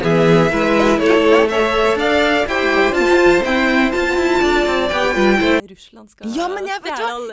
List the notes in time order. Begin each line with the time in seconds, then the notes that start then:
0.00 E3 B3 G#4 E5
0.51 G#3 E4 B4
0.98 A3 A4 C#5
1.48 A4 C#5 E5
1.95 D4 D5 F5
2.46 E4 G4 C5 G5
2.92 F4 A5
3.44 C4 E4 G5
3.90 F4 A5
4.17 E4
4.40 D4 D5
4.66 C4
4.88 B3 G4 G5
5.12 G3 F4 B4
5.37 A3 E4 C5